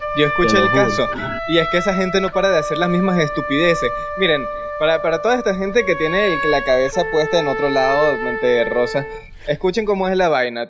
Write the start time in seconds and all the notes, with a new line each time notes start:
0.00 D5
1.17 E5
2.32 D5
5.77 C#5
6.92 A4